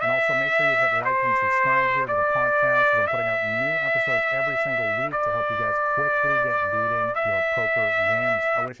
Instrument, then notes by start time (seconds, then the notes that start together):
trumpet
0.00 E5
1.04 C5
2.08 D5
3.06 E5
5.12 D5
7.15 E5